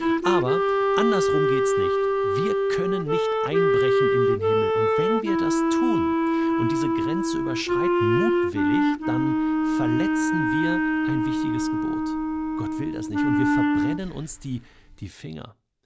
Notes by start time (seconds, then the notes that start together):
0.00 E4
0.21 F4
0.45 G4
3.06 A4
3.51 G4
4.38 A4
5.23 E4
7.65 F4
8.52 D4
8.98 D#4
13.11 D4